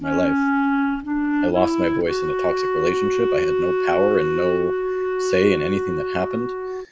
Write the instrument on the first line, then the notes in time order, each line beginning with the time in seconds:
clarinet
0.00 C#4
1.03 D4
1.51 E4
2.04 F#4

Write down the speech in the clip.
my life. I lost my voice in a toxic relationship. I had no power and no say in anything that happened.